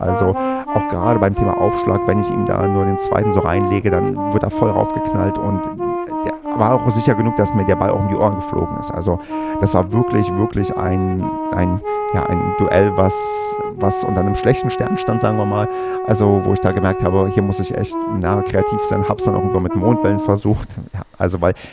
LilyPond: \new Staff \with { instrumentName = "saxophone" } { \time 4/4 \tempo 4 = 94 ais8 c'8 d'8 dis'8 f'2 | g'4 gis'8 f'8 g'8 d'8 dis'4~ | dis'4 f'8 dis'8 d'2~ | d'2~ d'8 dis'4 f'8~ |
f'8 fis'4 dis'4 gis'4.~ | gis'4. fis'2~ fis'8~ | fis'1 | e'8 fis'8 gis'4 fis'8. e'16 dis'4 | }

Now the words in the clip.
Also auch gerade beim Thema Aufschlag, wenn ich ihm da nur den zweiten so reinlege, dann wird er voll raufgeknallt und der war auch sicher genug, dass mir der Ball auch um die Ohren geflogen ist. Also das war wirklich, wirklich ein, ein, ja, ein Duell, was, was unter einem schlechten Stern stand, sagen wir mal. Also wo ich da gemerkt habe, hier muss ich echt na, kreativ sein, habe es dann auch irgendwann mit Mondbällen versucht. Ja, also weil